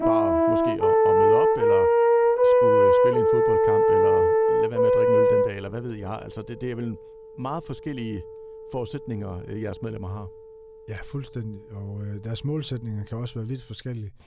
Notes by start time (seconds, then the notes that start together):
0.00 E4
0.79 A4
1.58 A#4
2.37 B4
3.13 A4
4.74 B4
5.53 A4